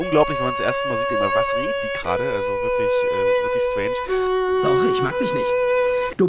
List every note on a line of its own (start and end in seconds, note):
0.00 2.03 C#5
2.04 4.08 B4
4.08 5.09 F#4
5.10 6.12 B4